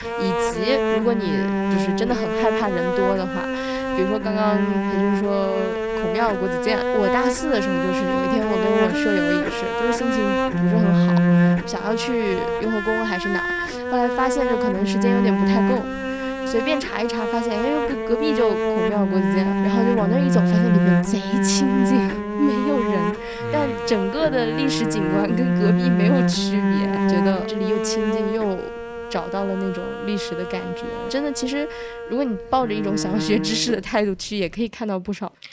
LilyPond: \new Staff \with { instrumentName = "cello" } { \time 4/4 \tempo 4 = 57 ais8 a8 g4 a8 b8 c'4 | g4 a4 b4 c'4 | a8 d'8 ais8 c'8 f4 ais4 | f'4 b4 g4 c'4 |
ais4 a4 g4 f4 | g4 gis4 ais4 dis4 | f4 g4 a4 ais4~ | ais2. dis4 | }